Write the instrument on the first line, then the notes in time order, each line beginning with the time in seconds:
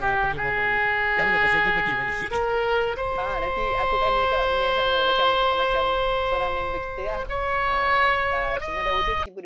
oboe
0.00 G4
0.37 G#4
2.30 A#4
2.96 C5
7.29 C#5
8.60 D#5